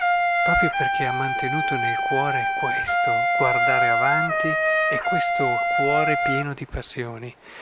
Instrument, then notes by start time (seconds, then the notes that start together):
trumpet
0.00 F5
0.72 G5
2.87 F5
4.28 D#5
5.03 F5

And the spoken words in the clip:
proprio perché ha mantenuto nel cuore questo, guardare avanti e questo cuore pieno di passioni.